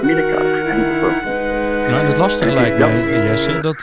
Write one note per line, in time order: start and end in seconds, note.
0.00 1.22 D#3
0.00 0.60 F#4
0.00 2.42 F#5
0.07 1.25 A#4
0.64 1.24 E4
1.24 2.42 G#3
1.24 2.43 D#4
1.24 3.04 B4
2.42 3.62 C#3
2.42 3.62 E4
2.42 3.62 E5
3.04 3.62 A#4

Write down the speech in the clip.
middenkader, enzovoort, enzovoort. Nou, en het lastige lijkt mij, Jesse, dat,